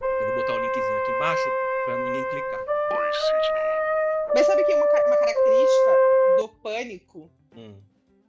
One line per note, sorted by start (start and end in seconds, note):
0.00 2.67 C5
2.67 3.20 D5
3.20 4.28 D#5
4.29 5.35 D5
5.35 6.41 C5